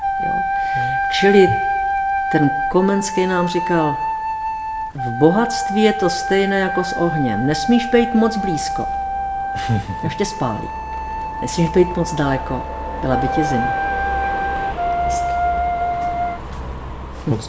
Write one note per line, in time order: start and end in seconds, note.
0.00 2.73 G5
2.74 4.92 A5
4.96 9.83 G5
9.83 13.10 A5
13.10 14.74 G5
14.75 16.39 F5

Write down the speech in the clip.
Jo? Čili ten Komenský nám říkal, v bohatství je to stejné jako s ohněm. Nesmíš být moc blízko, ještě spálí. Nesmíš být moc daleko, byla by ti zima. Moc